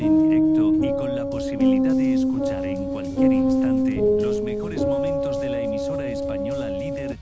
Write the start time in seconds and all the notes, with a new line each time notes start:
0.00 D#4
0.79 C#4
1.58 C4
2.36 C#4
3.16 C4
3.95 G#3
4.77 C#4